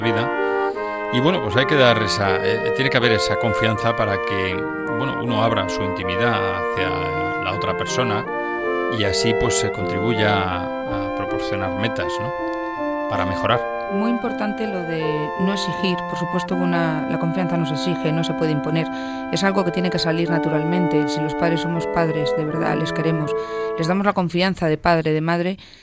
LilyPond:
<<
  \new Staff \with { instrumentName = "trumpet" } { \time 4/4 \tempo 4 = 80 ais'4 c''4 d''4 dis''4 | f''4 d''4 ais'4 c''4 | d''4 f''4 c''4 d''4 | e''4 f''4 g''2 |
a''2 g''2 | a''2 g''2~ | g''2. fis''4~ | fis''4 e''4 d''4 cis''4 | }
  \new Staff \with { instrumentName = "horn" } { \time 4/4 f'8 g'8 gis'2 ais'4 | c''4 ais'2~ ais'8 a'8 | ais'2 a'8 g'8 f'4 | g'4 a'4 c''2~ |
c''4 d''2 c''4~ | c''1~ | c''2 a'2~ | a'4 b'4 a'8 gis'8 a'4 | }
  \new Staff \with { instrumentName = "trombone" } { \time 4/4 d'4 dis'4 f'4 ais4 | f'2 g'8 f'8 dis'4 | f'2~ f'8 dis'8 d'8 c'8 | ais4 c'8 d'8 e'8 f'8 g'8 e'8 |
f'2. e'4 | f'2 e'2~ | e'2. d'4~ | d'4. b8 e'2 | }
  \new Staff \with { instrumentName = "tuba" } { \time 4/4 ais4 gis4 g8 f8 g4 | a4 ais4 dis'8 d'8 c'4 | ais4 d8 dis8 f4 ais8 a8 | g4 f4 c'8 d'8 e'8 c'8 |
f'8 e'8 d'8 c'8 ais8 g8 c'8 ais8 | a8 g8 f4 c'2~ | c'2 cis'4 d'4~ | d'4 gis4 e4 a4 | }
>>